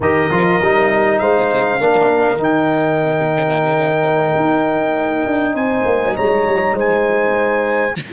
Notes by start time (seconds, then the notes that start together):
0.00 D#3 G4 A#4 D#5
0.30 F3 F4
0.60 G3 D#4
1.18 G#3 C5 F5
1.80 A#3 D4 A#4
2.37 D#3 D#4 G5
4.35 D#4
5.25 D4
5.54 C4 C5 G#5
5.85 A#3
6.15 G#3 C#5 A#5
6.46 G3
6.73 G#3 C5 G#5